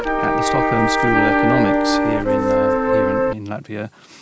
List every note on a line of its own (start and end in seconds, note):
0.00 3.33 D#4
0.00 1.11 D#4
0.00 2.25 G4
0.00 2.22 A#4
1.11 2.22 D4
2.23 3.33 C4
2.23 3.33 A4
2.23 3.33 C5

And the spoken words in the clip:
at the Stockholm School of Economics here in, uh, here in, in Latvia.